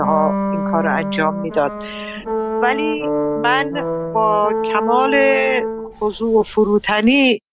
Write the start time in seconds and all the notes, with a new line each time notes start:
0.00 G3
1.48 G#3
2.24 A3
2.97 D3
3.70 E3
4.41 A3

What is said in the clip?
ها این کار رو انجام می‌داد. ولی من با کمال خضوع و فروتنی